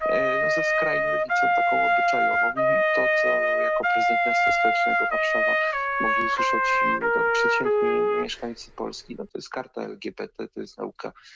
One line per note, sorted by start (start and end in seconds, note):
0.00 1.28 D#5
1.28 2.55 F5
2.55 3.82 D#5
3.82 5.10 F5
5.10 5.72 D#5
5.72 6.36 C#5
6.37 7.01 C5
7.01 7.64 A#4
7.64 8.28 G#4